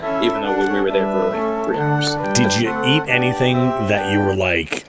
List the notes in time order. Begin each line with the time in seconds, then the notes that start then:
0.00 C#4 E4 A4 E5
0.42 D4 F#5
0.68 C#4
0.86 G3 D4 B4 E5
1.31 A3 C#4 A4
1.76 D3 D4 F#5
2.17 G3 B4 G5
2.62 A3 C4 A4 F#5
3.05 B3 D4 G4 D5
3.50 C4 E5
3.92 B3 D4 G5